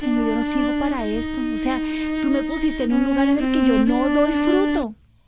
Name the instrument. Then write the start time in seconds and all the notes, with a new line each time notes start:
viola
0.00 D4
0.98 D#4
2.89 C#4
3.40 C4
3.86 D4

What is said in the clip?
Señor, yo no sirvo para esto. O sea, tú me pusiste en un lugar en el que yo no doy fruto.